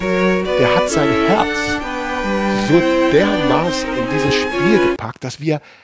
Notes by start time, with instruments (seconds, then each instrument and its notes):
0.00 cello F#3, viola F#4, violin A#4 C#5
0.44 cello B3, violin B4 D5
0.87 cello C#4, viola E4, violin A4 E5
1.34 viola D4, cello D4, violin F#5
1.79 cello B3, violin B4 G5
2.23 cello G3
2.69 cello C4, viola E4, violin C5
3.16 cello B3, viola D4, violin D5
3.61 cello C4, viola D#4, violin C5
3.84 violin A#4
3.93 violin C5
4.07 violin G#4 G#5
4.50 cello C#4, viola F4, violin C#5
4.72 violin B4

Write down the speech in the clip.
der hat sein Herz so dermaßen in dieses Spiel gepackt, dass wir,